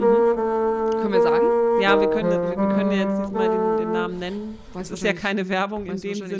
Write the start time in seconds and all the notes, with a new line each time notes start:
0.00 A#3
0.35 A3
1.11 A#3
1.85 D#3
2.20 F3
2.55 G3
3.33 A3